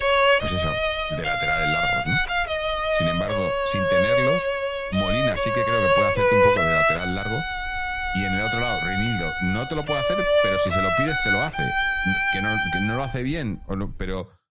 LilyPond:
\new Staff \with { instrumentName = "violin" } { \time 4/4 \tempo 4 = 146 cis''4 dis''2 f''4~ | f''4 fis''8 f''8 dis''2 | cis''1 | dis''4 cis''2 b'4 |
e''4 fis''2.~ | fis''1 | d''2 e''4 fis''4 | g''1 | }